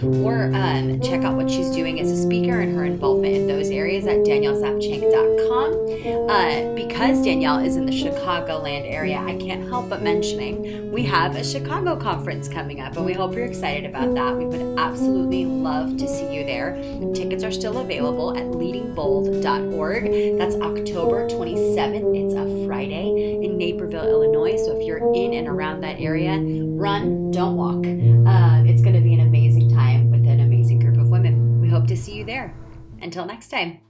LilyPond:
\new Staff \with { instrumentName = "tuba" } { \time 4/4 \tempo 4 = 60 c4 c'4 f4 g4 | gis4 a4 ais4 c'4 | cis'4 fis4 gis4 cis4~ | cis4 fis4 b4 c'4 |
cis'4 fis4 b4 g4 | gis4 ais8 gis8 g4 gis4 | a4 ais8 fis8 dis4 f4 | ais,1 | }